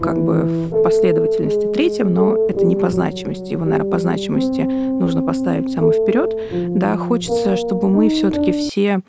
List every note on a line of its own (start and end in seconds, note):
0.00 0.70 E3
0.71 1.43 A3
1.43 2.15 G#3
2.15 2.51 A3
2.55 2.91 G3
2.91 3.63 F#3
3.63 4.33 G3
4.33 5.78 C4
5.78 6.50 A3
6.51 7.23 F3
7.27 7.93 A#3
7.93 8.29 D#4
8.32 8.68 D4